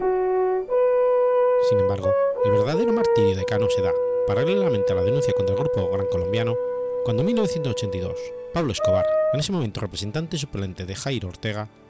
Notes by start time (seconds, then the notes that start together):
0.00 F#4
0.68 B4
2.00 C#5
2.36 B4
2.70 A#4
3.37 B4
8.77 D#5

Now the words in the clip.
Sin embargo, el verdadero martirio de Cano se da, paralelamente a la denuncia contra el grupo gran colombiano, cuando en 1982 Pablo Escobar, en ese momento representante suplente de Jairo Ortega,